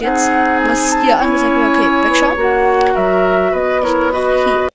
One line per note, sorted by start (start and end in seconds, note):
0.00 1.20 C4
0.00 1.18 D#4
0.00 1.18 G#4
0.00 0.59 F#5
0.61 0.90 G#5
0.91 1.18 A5
1.18 2.07 C#4
1.18 2.36 E4
1.18 2.93 C#5
1.18 2.36 G#5
2.07 2.36 B3
2.36 2.94 A#3
2.36 3.83 F#4
2.36 2.95 F#5
2.93 3.52 F#3
2.93 3.51 A#4
2.93 3.54 E5
3.51 4.69 B3
3.51 3.80 B4
3.51 3.82 D#5
3.82 4.11 E4
3.82 4.12 A#4
3.82 4.12 C#5
4.11 4.69 F#4
4.11 4.69 B4
4.11 4.69 D#5